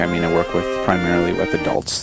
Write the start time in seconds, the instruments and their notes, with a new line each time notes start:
0.00 cello G#3, viola G#4, violin C5 F5
0.27 cello A#3
0.45 cello C4, viola G4, violin D#5
0.87 cello D4, viola F4, violin A#4 F5
1.32 viola D#4, cello D#4, violin G5
1.56 viola D4